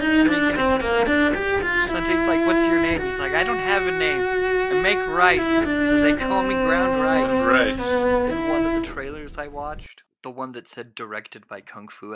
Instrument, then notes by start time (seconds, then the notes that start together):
cello
0.00 D#4
0.28 D4
0.56 C4
0.80 A#3
1.06 D4
1.34 G4
1.61 F4
1.88 E4
2.97 F#4
5.37 E4
5.64 D4
6.19 C4
7.78 B3
8.30 E4